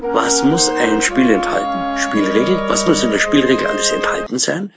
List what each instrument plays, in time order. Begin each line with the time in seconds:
0.00 bassoon A#3, clarinet C#4, oboe A#4, flute F#5
0.53 clarinet D#4, oboe C5
1.06 bassoon G#3, clarinet F4, oboe C#5, flute F5
1.61 clarinet C#4
2.12 bassoon G3, clarinet A#4, flute D#5
3.21 bassoon G#3, clarinet G#4, oboe C5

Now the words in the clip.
was muss ein Spiel enthalten? Spielregel. Was muss in der Spielregel alles enthalten sein?